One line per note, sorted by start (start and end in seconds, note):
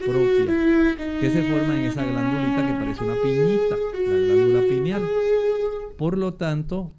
0.00 0.47 F#4
0.47 0.96 E4
0.98 1.96 D#4
1.96 2.95 C#4
2.96 3.93 G#4
3.93 4.91 F#4
4.91 5.90 G#4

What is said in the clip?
propia, que se forma en esa glandulita que parece una piñita, la glándula pineal. Por lo tanto,